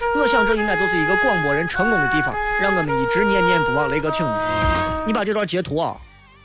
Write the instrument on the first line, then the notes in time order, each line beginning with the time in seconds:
oboe
0.00 A#4
0.56 G#4
1.73 F#4
2.31 G#4
2.87 A#4
4.05 D#4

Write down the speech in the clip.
我想这应该就是一个广播人成功的地方，让我们一直念念不忘。雷哥听你，你把这段截图啊